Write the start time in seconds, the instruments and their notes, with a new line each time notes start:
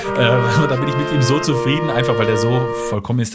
0.00 bassoon G3, clarinet G4, oboe A#4, flute D#5
0.73 bassoon A3, clarinet F4, oboe C5
1.47 bassoon A#3, oboe A#4, flute D5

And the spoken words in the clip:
Äh, da bin ich mit ihm so zufrieden, einfach weil der so vollkommen ist.